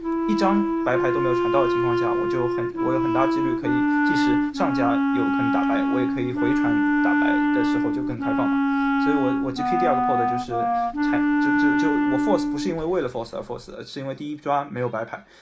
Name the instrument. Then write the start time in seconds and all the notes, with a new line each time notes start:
clarinet
0.00 E4
0.90 F4
2.73 E4
3.61 D4
4.52 C#4
6.32 D4
8.17 C#4
9.54 B3
10.47 A#3
10.93 D4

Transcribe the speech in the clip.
一张白牌都没有传到的情况下，我就很我有很大几率可以，即使上家有可能打白，我也可以回传打白的时候就更开放嘛。所以我我 GP 第二个 pod 就是 才就就就我 force 不是因为为了 force 而 force，而是因为第一抓没有白牌，